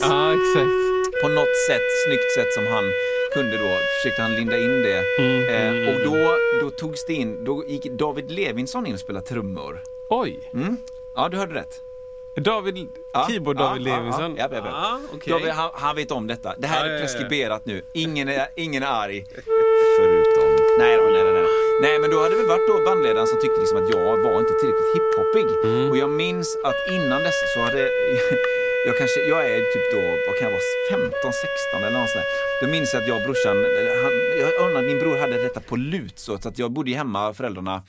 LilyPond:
\new Staff \with { instrumentName = "clarinet" } { \time 4/4 \tempo 4 = 54 fis'4 b'2 cis''4 | b'4. ais'8 b'2~ | b'1~ | b'1~ |
b'4. a'2~ a'8~ | a'1 | cis''4 b'2. | cis''2 b'2 | }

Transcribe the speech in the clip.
Ja, exakt. På något sätt, snyggt sätt som han kunde då, försökte han linda in det. Mm, eh, och då, då togs det in, då gick David Levinson in och spelade trummor. Oj! Ja, du hörde rätt. David, Ja, keyboard David ja, Levinson? Ja, ja, ja. David, han, han vet om detta. Det här Ja, är ja, ja. preskriberat nu. Ingen är, ingen är arg. Förutom... Nej, då, nej, nej, nej. Nej, men då hade det väl varit då bandledaren som tyckte liksom att jag var inte tillräckligt hiphoppig. Mm. Och jag minns att innan dess så hade jag kanske, jag är typ då, vad kan jag vara, 15, 16 eller något sånt där. Då minns jag att jag och brorsan, han, jag undrar att min bror hade detta på lut så att jag bodde hemma, föräldrarna.